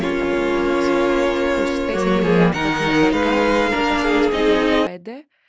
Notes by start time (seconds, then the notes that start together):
0.00 A#3 C#4 F4 C#5
1.91 F#3 A#3 F#4
2.22 F3 G#4
2.52 D#3 D#4 A#4 F#5
3.11 G#3 B4 F5
3.69 A#3 D4 A#4
4.02 G#4
4.31 C4 D#4 D#5